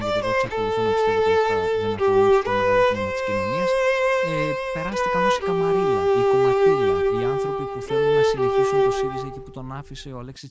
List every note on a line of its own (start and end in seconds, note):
0.00 0.22 D5
0.22 0.46 C5
0.50 1.98 A4
1.98 2.45 G4
2.45 2.94 B4
2.94 4.91 C5
4.92 5.40 B4
5.40 7.86 G4
7.88 8.37 A4
8.37 9.35 G4